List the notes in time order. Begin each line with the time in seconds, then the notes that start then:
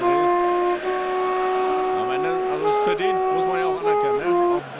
0.00 F4
0.80 F#4
2.59 G#4
2.97 F#4
3.80 G#4
4.20 F4